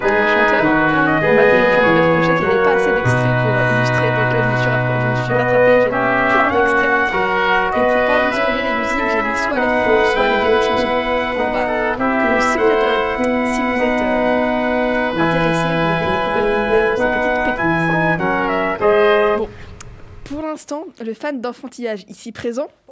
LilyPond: <<
  \new Staff \with { instrumentName = "trumpet" } { \time 4/4 \tempo 4 = 99 b'4.~ b'16 dis''4~ dis''16 cis''4~ | cis''8 b'2.~ b'8~ | b'8. dis''4 e''4 fis''4~ fis''16~ | fis''8. dis''4 e''2 fis''16~ |
fis''8. g''8 fis''2~ fis''8 e''16~ | e''8. fis''2.~ fis''16~ | fis''4 gis''2. | fis''4 gis''4 fis''8 e''8 dis''4 | }
  \new Staff \with { instrumentName = "oboe" } { \time 4/4 gis'4 fis'4 gis'2 | fis'1~ | fis'4.~ fis'16 g'4 fis'4 ais'16~ | ais'8. b'2 a'8 gis'8 b'16~ |
b'2.~ b'16 a'8 g'16~ | g'8. c''4 b'2~ b'16~ | b'1~ | b'2 ais'4 c''4 | }
  \new Staff \with { instrumentName = "trombone" } { \time 4/4 dis'4. cis'8 b2 | ais4 dis'2.~ | dis'8. b4 cis'2 fis'16~ | fis'4.~ fis'16 e'2 dis'16~ |
dis'8. e'2 dis'4 e'16~ | e'2~ e'8. dis'4~ dis'16~ | dis'4 e'2. | dis'4 e'8 dis'8 cis'4 gis'4 | }
  \new Staff \with { instrumentName = "tuba" } { \time 4/4 gis4 dis4 gis8 fis8 e4 | fis4 b,2.~ | b,8. b2 ais4 fis16~ | fis8. b4 cis'2 b16~ |
b16 a8 gis8 a8 b2 c'16~ | c'16 b8 a4 b2~ b16~ | b4 e4. fis8 gis8 a8 | b4 e4 fis4 gis4 | }
>>